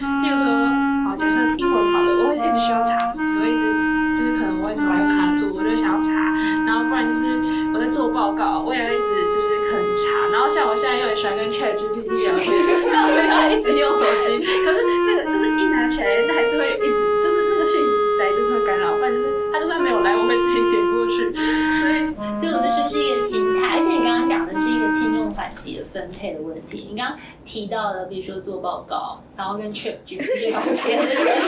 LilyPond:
\new Staff \with { instrumentName = "clarinet" } { \time 4/4 \tempo 4 = 76 cis'4. dis'8 f'4 ais4 | dis'2 d'4 dis'4~ | dis'2.~ dis'16 gis'8.~ | gis'2.~ gis'16 fis'8 f'16~ |
f'16 dis'4 gis'4 fis'8 f'8 dis'8.~ | dis'16 ais'4 gis'2~ gis'8.~ | gis'4 f'2 dis'4 | gis8 ais8 gis'8 fis'8 e'4 dis'4 | }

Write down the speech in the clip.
例如说，好假设英文好了，我会一直需要查东西，我一直。就是可能我为什么会卡住，我就想要查，然后不然就是 我在做报告，我也要一直就是可能查，然后像我现在又很喜欢跟 Chat GPT 聊天，那我要一直用手机，可是那个就是一拿起来，那还是会有一直就是那个讯息来就是会干扰，不然就是他就算没有来，我会自己点过去，所以所以我就说是一个心态，而且你刚刚讲的是一个轻重缓急的分配的问题，你刚刚提到了比如说做报告，然后跟 Chat GPT 聊天，